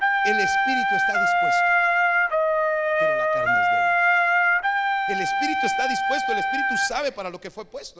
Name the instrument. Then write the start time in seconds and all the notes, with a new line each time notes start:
trumpet
0.00 G5
1.13 F5
2.30 D#5
3.45 F5
4.62 G5